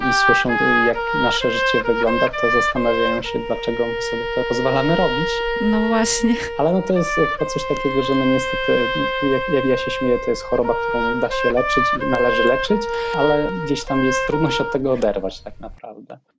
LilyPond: \new Staff \with { instrumentName = "oboe" } { \time 4/4 \tempo 4 = 130 g'4 gis'4 ais'4 c''4 | ais'8 c''8 d''4 c''4 ais'4~ | ais'1~ | ais'2. d''4 |
c''1~ | c''2. ais'4~ | ais'8 c''8 d''4 c''4. ais'8~ | ais'2 c''4 ais'4 | }